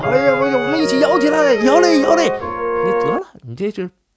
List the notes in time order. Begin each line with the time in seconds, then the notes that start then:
0.00 C#3 G#4 C#5 F5
0.42 F#5
0.79 F#3 A#4 D#5
1.58 G#3 G#4 C5
2.01 F#4
2.40 A#3 F4 A#4 C#5